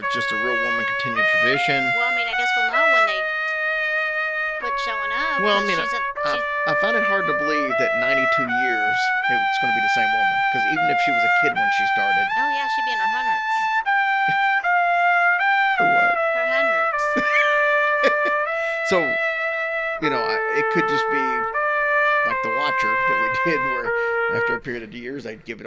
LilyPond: \new Staff \with { instrumentName = "trumpet" } { \time 4/4 \tempo 4 = 78 cis''4. dis''8 f''4 fis''8 e''8 | dis''2 cis''2 | d''2 e''4 fis''4 | g''2 f''4 g''4 |
a''2 g''4 f''4 | g''8 f''8 e''4 d''2 | e''2 a'2 | d''4 c''2 ais'4 | }